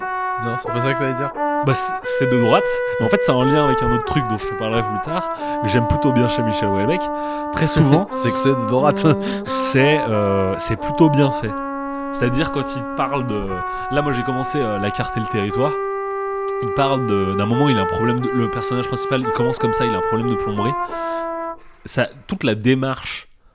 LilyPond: \new Staff \with { instrumentName = "trombone" } { \time 4/4 \tempo 4 = 89 fis'4 e'4 d'8 fis'8 b'4~ | b'4 a'4 fis'8 g'8 fis'8 e'8 | d'1 | c'4 g4 c'8 d'8 e'4 |
d'4 cis'2. | fis'2. g'4~ | g'2 a'4 g'4~ | g'8 a'16 ais'16 a'4 g'8 f'8 e'4 | }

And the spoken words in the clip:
Non, c'est pas ça que t'allais dire? Bah, c'est de droite. Mais en fait, c'est en lien avec un autre truc dont je te parlerai plus tard, que j'aime plutôt bien chez Michel Houellebecq. Très souvent, c'est que c'est de droite. c'est euh, plutôt bien fait. C'est-à-dire quand il parle de... Là, moi, j'ai commencé euh, La carte et le territoire. Il parle de- d'un moment, il a un problème... De... Le personnage principal, il commence comme ça, il a un problème de plomberie. Ça, toute la démarche